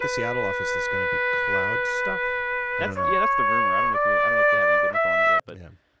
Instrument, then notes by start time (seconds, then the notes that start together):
trumpet
0.00 B4
2.95 C#5
3.93 D5
4.93 E5